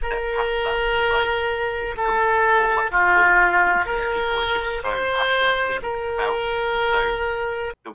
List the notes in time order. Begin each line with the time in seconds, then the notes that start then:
0.02 A#4
1.96 A4
2.91 F4
3.85 A#4
4.83 C5
5.82 A#4